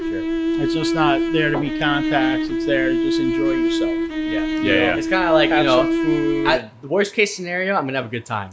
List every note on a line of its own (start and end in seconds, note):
0.00 1.64 E4
1.66 2.48 D#4
2.48 4.09 E4
4.09 4.92 D#4
4.92 6.56 E4